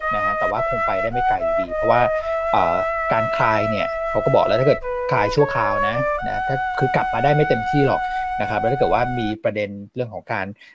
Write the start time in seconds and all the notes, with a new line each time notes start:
0.00 D#5
0.55 E5
1.11 F#5
1.38 E5
1.67 D#5
2.21 E5
4.81 B4
5.37 C#5
5.91 D5
6.18 F#5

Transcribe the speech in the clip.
นะฮะแต่ว่าคงไปได้ไม่ไกลอยู่ดี เพราะว่าการคลายเนี่ยเขาก็บอกแล้วถ้าเกิดคลายชั่วคราวนะนะถ้าคือกลับมาได้ไม่เต็มที่หรอกนะครับ แล้วถ้าเกิดว่ามีประเด็นเรื่องของการ